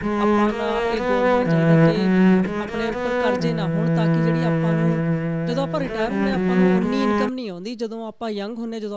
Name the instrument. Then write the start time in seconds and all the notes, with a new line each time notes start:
cello
0.02 G#3
0.50 A#3
0.97 B3
1.45 E3
1.95 F#3
2.45 G#3
2.68 A#3
2.92 B3
3.39 E3
5.88 A3
6.09 G3
6.34 F#3
6.82 G#3